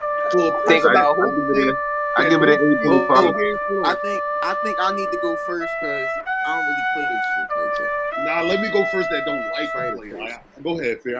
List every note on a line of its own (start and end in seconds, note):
0.00 5.59 D5
5.59 6.22 E5
6.25 7.49 F#5
7.49 8.11 D5
8.12 9.99 E5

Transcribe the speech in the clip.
For a Think I, about I who? give it a, I give it an don't eight play point Well, video five. games, hold I think I think I need to go first because I don't really play this shit like that. Nah, let me go first. That don't like to Fighter play. first. I, go ahead, fair.